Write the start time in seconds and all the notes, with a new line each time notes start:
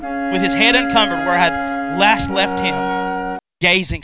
0.00 C#4 G#4 F5
1.13 C#3
2.26 F#3 A#4 F#5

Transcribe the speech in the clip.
with his head uncovered where I had last left him, gazing